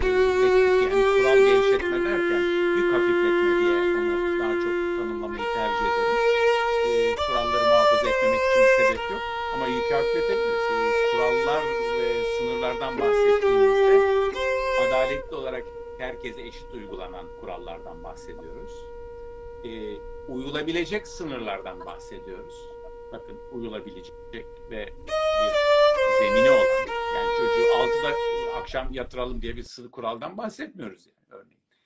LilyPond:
\new Staff \with { instrumentName = "violin" } { \time 4/4 \tempo 4 = 67 fis'4 g'4 f'2~ | f'2 ais'2 | d''4 c''4 ais'2~ | ais'2~ ais'8 gis'8 g'4 |
c''4 ais'2.~ | ais'1~ | ais'1 | dis''8 d''8 c''4 ais'2 | }